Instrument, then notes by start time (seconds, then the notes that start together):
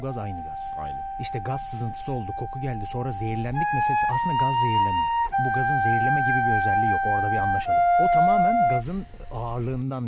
flute
0.00 G5
3.53 G#5
4.10 A#5
5.31 G5
7.64 F5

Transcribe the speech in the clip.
gaz aynı gaz. Aynı. İşte gaz sızıntısı oldu, koku geldi, sonra zehirlendik meselesi. Aslında gaz zehirlemiyor. Bu gazın zehirleme gibi bir özelliği yok. Orada bir anlaşalım. O tamamen gazın ağırlığından